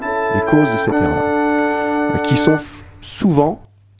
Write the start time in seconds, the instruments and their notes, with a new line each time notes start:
0.00 tuba C#4, trombone E4, horn A4, trumpet A5
0.46 trumpet G5
0.88 tuba D4, trombone D4, trumpet F#5